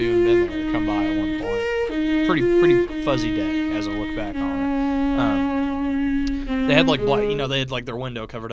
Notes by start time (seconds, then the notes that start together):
0.00 F4
0.48 D#4
1.42 A#4
1.89 D#4
2.38 F4
2.89 D#4
4.32 C#4
6.46 C4
6.97 G#3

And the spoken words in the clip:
even been there or come by at one point. Pretty pretty fuzzy day as I look back on it. Um, they had like black, you know, they had like their window covered